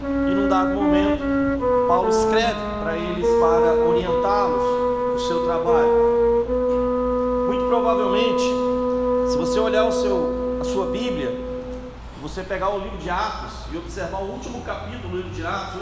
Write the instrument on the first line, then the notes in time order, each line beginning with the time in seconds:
bassoon
0.00 C#4
0.78 D4
1.18 C#4
1.59 B3
2.00 A3
2.41 G#3
3.20 A#3
4.04 B3
5.64 A#3
6.45 B3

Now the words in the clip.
E num dado momento, Paulo escreve para eles para orientá-los no seu trabalho. Muito provavelmente, se você olhar o seu, a sua Bíblia, você pegar o livro de Atos e observar o último capítulo do livro de Atos,